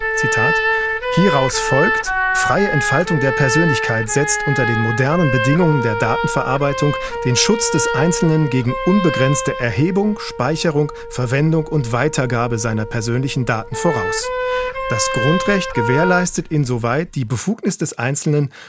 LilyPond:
\new Staff \with { instrumentName = "oboe" } { \time 4/4 \tempo 4 = 118 a'2 b'4 a'4 | fis'4 gis'4 a'2 | gis'2 c''4 ais'4~ | ais'4 c''4 ais'2~ |
ais'4 c''2 ais'4~ | ais'1~ | ais'2. a'4 | b'4 c''2 ais'4 | }